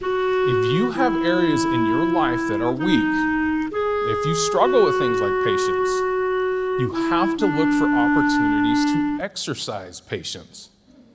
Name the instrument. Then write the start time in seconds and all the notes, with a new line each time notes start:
clarinet
0.01 F#4
0.94 E4
2.77 D#4
3.71 G#4
4.60 F#4
6.91 E4
7.37 D4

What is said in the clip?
If you have areas in your life that are weak, if you struggle with things like patience, you have to look for opportunities to exercise patience.